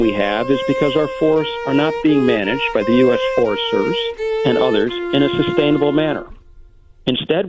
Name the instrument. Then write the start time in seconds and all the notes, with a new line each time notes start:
violin
0.00 C5
1.35 A#4
2.07 G#4
2.42 A#4
2.79 C5
3.44 A#4
4.17 A4
4.88 F4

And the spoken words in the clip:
we have is because our forests are not being managed by the U.S. Forest Service and others in a sustainable manner. Instead,